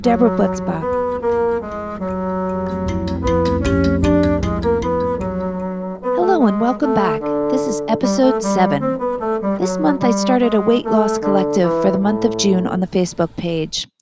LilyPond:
\new Staff \with { instrumentName = "bassoon" } { \time 4/4 \tempo 4 = 150 fis2 b4 ais4 | gis4 fis2. | b4 cis'4 d'4 gis8 ais8 | b4 fis2 b8 a8 |
gis4 a4 d2 | g8 a8 g4 c'8 b8 a8 g8 | fis4 g4 gis4 a4 | d4 e4 a,2 | }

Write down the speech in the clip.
Deborah Butzbach. Hello and welcome back. This is episode 7. This month, I started a weight loss collective for the month of June on the Facebook page.